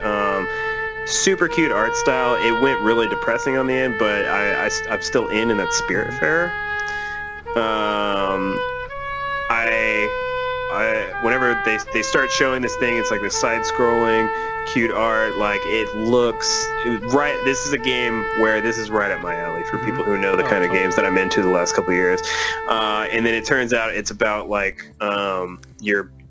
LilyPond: \new Staff \with { instrumentName = "oboe" } { \time 4/4 \tempo 4 = 81 a'2 ais'2~ | ais'4 a'2 ais'4 | gis'2 ais'4 b'4 | cis''4 b'2 g'4 |
c''4 b'4 a'2 | b'2 a'4 b'4 | a'4. gis'8 a'2~ | a'1 | }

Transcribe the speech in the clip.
Um, super cute art style. It went really depressing on the end, but I, I am still in in that Spiritfarer. Um, I I whenever they they start showing this thing, it's like the side scrolling cute art. Like it looks it, right. This is a game where this is right up my alley for Mhm. people who know the Oh, kind of games that. I'm into the last couple of years. Uh, and then it turns out it's about like um, your.